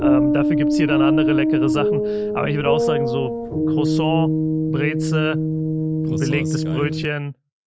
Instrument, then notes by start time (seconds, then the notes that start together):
tuba
0.00 D4
0.86 D#4
1.74 G#3
2.62 A#3
3.51 D#3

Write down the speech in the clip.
Ähm, dafür gibt's hier dann andere leckere Sachen. Aber ich würde auch sagen, so Croissant, Breze, Croissant belegtes Brötchen,